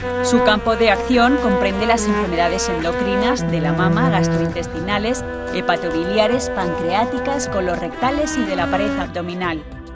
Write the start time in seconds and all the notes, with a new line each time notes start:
0.01 B3
0.55 A#3
1.16 B3
1.70 A#3
1.97 G#3
2.25 A#3
2.83 B3
3.38 E3
4.53 B3
7.93 E4
8.22 D#4
8.49 C#4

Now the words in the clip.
Su campo de acción comprende las enfermedades endocrinas de la mama, gastrointestinales, hepatobiliares, pancreáticas, colorectales y de la pared abdominal.